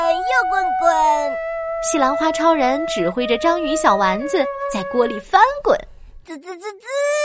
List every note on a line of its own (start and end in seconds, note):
0.00 1.03 F#5
1.03 3.13 E5
3.16 4.19 D#5
4.19 5.24 C#5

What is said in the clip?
右滚滚。西兰花超人指挥着章鱼小丸子。在锅里翻滚，滋滋滋滋，